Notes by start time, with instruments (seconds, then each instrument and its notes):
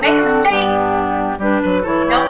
0.00 bassoon D3, clarinet D4, oboe F#4, flute A4
0.23 clarinet C4
0.48 bassoon G2, clarinet B3, oboe D4, flute G4
1.38 bassoon G3, clarinet D4, oboe G4, flute B4
1.61 bassoon F#3, oboe B4
1.82 bassoon E3, clarinet E4, oboe A4, flute C#5
2.07 oboe G4